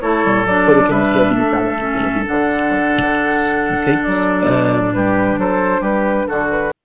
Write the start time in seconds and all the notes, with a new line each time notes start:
0.00 A3 E4 A4 C#5
0.24 G3
0.45 F#3 D4 D5
0.90 G3 B4 E5
1.34 A3 A4
1.79 C#4
2.25 D3 D4 F#5
4.03 F#3 D5
4.93 G3 G4 B4
5.37 F#3 A4 C5
5.80 G3 G4 B4
6.27 D3 F#4 A4
6.50 B4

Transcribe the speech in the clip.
Mm, puede que no esté habilitada y te lo habilitamos, no hay problema. ¿Ok? Um,